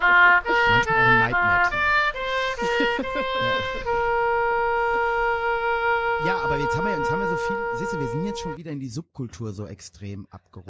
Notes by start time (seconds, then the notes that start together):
0.00 F4
0.44 A#4
0.85 A4
1.31 F4
1.70 D5
2.14 C5
2.57 A#4
3.02 C5
3.85 A#4